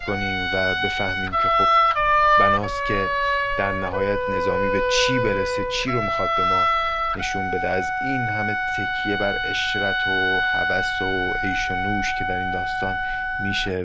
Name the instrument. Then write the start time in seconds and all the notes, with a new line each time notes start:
oboe
0.00 F#5
1.32 E5
1.94 D5
2.61 C#5
3.92 B4
5.86 E5
7.18 F#5